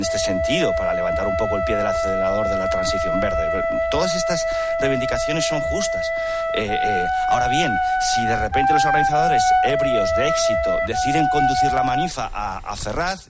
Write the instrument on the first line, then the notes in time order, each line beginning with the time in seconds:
flute
0.00 E5
6.65 F#5
8.51 G5
9.09 F#5
9.67 E5
10.90 F#5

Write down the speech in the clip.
este sentido para levantar un poco el pie del acelerador de la transición verde. Todas estas reivindicaciones son justas. Ahora bien, si de repente los organizadores ebrios de éxito deciden conducir la manifa a, Ferraz,